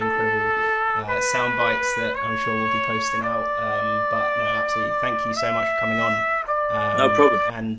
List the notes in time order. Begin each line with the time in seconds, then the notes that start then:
0.00 A4
1.07 B4
2.14 C#5
3.22 D5
5.36 E5
6.47 D5